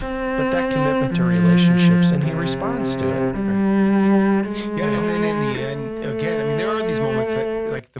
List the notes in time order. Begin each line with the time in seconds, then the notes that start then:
0.01 C4
1.10 F3
2.23 C3
3.34 G3
4.43 G#3
5.56 A3